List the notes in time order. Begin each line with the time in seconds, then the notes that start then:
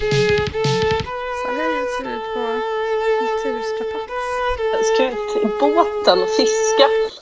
0.00 G#4
0.52 A4
1.04 B4
2.03 A4
4.08 B4
4.57 A4
5.11 G#4
6.11 A4